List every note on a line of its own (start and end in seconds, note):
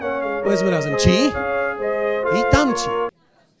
0.00 0.22 A#3
0.00 0.42 C#4
0.00 0.89 C#5
0.00 0.21 F#5
0.21 0.43 G#3
0.21 0.43 F5
0.42 0.87 F#3
0.42 0.86 A#4
0.42 1.33 D#5
0.87 1.32 G#3
0.87 2.22 G#4
0.87 1.32 C5
1.32 1.78 C#4
1.32 1.76 C#5
1.32 1.78 F5
1.78 2.23 G#3
1.78 2.67 C5
1.78 2.25 D#5
2.22 2.67 A3
2.22 3.09 F4
2.22 2.67 F5
2.67 3.09 A#3
2.67 3.09 A#4
2.67 3.09 C#5